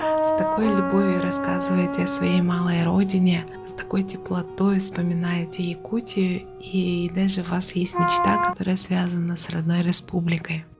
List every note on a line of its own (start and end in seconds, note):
0.00 0.61 D#4
0.62 2.45 C#4
2.45 7.93 F#4
7.93 8.53 F4